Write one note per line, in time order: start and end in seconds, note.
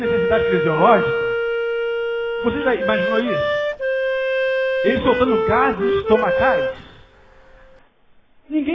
0.00 2.75 A#4
2.77 3.24 C5
3.24 3.74 D5
3.79 5.02 C5
5.02 5.25 B4
5.25 5.75 A4
5.77 6.02 G4
6.03 6.13 A4
6.13 6.24 B4
6.24 6.74 C5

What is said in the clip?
necessidade fisiológica? Você já imaginou isso? Ele soltando gases estomacais? Ninguém